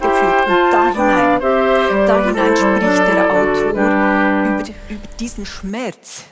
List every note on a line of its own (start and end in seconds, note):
0.00 0.45 E4
0.00 0.47 G4
0.00 0.93 C5
0.00 0.47 G5
0.45 0.92 F4
0.45 0.94 F4
0.45 0.95 A5
0.93 1.41 B3
0.93 1.41 D4
0.93 1.39 D5
0.93 1.16 G5
1.16 1.39 F5
1.39 1.88 C4
1.39 2.23 G4
1.39 2.10 C5
1.39 1.88 E5
1.88 2.36 G3
1.88 2.35 D5
2.11 2.33 B4
2.23 2.35 F4
2.33 2.59 A3
2.33 2.81 E4
2.33 3.73 A4
2.33 2.80 C5
2.59 2.80 G3
2.80 3.27 F#3
2.80 3.05 D4
2.80 3.73 D5
3.06 3.30 E4
3.30 3.75 D3
3.30 3.74 F#4
3.73 4.68 G3
3.73 4.67 D4
3.73 4.70 G4
3.73 4.67 B4